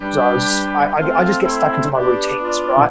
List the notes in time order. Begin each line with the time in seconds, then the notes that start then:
0.00 G3 D4 G4 B4
0.98 A3 C4 F4 C5
1.43 E4
1.93 B3 D4 G4 D5
2.40 F4